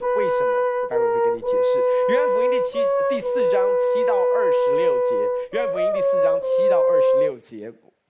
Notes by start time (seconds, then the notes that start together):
0.00 B4
0.91 A#4
1.42 B4
2.73 C#5
3.21 B4
5.51 C#5
5.74 D#5
5.94 C#5
6.41 C5